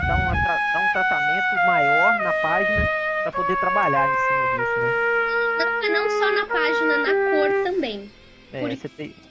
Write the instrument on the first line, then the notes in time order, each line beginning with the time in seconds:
trumpet
0.00 F#5
0.32 G#5
0.94 F#5
1.56 F5
2.18 D#5
3.33 C#5
3.95 C5
4.58 A#4
5.82 G#4
6.49 A#4
7.06 G4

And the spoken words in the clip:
Dar, uma dar um tratamento maior na página para poder trabalhar em cima disso, né? Não, mas não só na página, na cor também. É, Por- você tem,